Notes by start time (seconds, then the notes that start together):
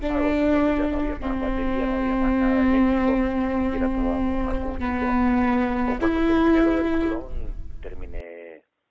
0.00 D4
1.19 C4
4.79 B3
6.01 E4